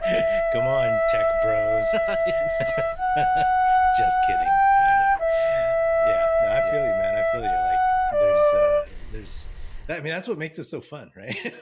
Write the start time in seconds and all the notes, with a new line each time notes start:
0.00 E5
2.95 F#5
4.43 G5
5.18 E5
7.40 F#5
8.11 D5